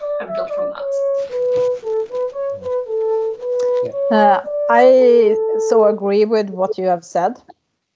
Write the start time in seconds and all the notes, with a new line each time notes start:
0.00 D5
0.27 E5
0.49 D5
0.77 C#5
1.29 B4
1.82 A4
2.10 B4
2.32 C#5
2.61 B4
2.86 A4
3.38 B4
3.90 C#5
4.44 D5
4.97 A4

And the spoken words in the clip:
and build from that. Yeah. Uh, I so agree with what you have said.